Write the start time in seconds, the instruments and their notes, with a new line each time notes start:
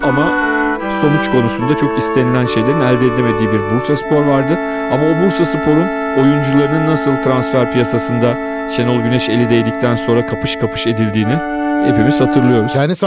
0.00 bassoon B3, clarinet D4, oboe F#4, flute B4
0.39 bassoon A3
0.76 bassoon G3, clarinet E4, oboe G4
1.59 bassoon A3, oboe A4, flute C#5
2.41 bassoon D3, clarinet F#4, flute D5
4.00 bassoon A3, clarinet C#4, flute E5
11.18 clarinet D4, bassoon D4, flute F#5